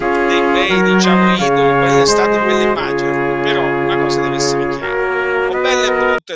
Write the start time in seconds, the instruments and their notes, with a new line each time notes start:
0.00 cello C#4, horn F4, trumpet G#4, flute C#5
0.68 cello F#3, horn F#4, trumpet A#4
1.02 trumpet C5, flute D#5
1.37 cello C#3, horn G#4, trumpet C#5, flute F5
2.07 cello G#3, trumpet C5, flute D#5
2.42 horn F#4
2.76 cello C#3, horn F4, trumpet G#4, flute C#5
4.80 cello A#3, horn F#4, trumpet A#4
5.50 cello B3, trumpet B4, flute D#5
5.86 trumpet A#4